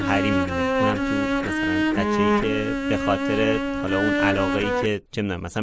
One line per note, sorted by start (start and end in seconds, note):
0.00 0.48 C#4
0.48 0.96 C4
0.96 1.44 C#4
1.46 1.95 D#4
1.95 2.42 G#3
2.42 3.88 C#4
3.88 4.36 D4
4.36 4.60 C#4
4.61 4.86 B3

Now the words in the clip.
هری می‌بینه. اونم تو مثلا بچه ای که به خاطر حالا اون علاقه ای که چه مثلا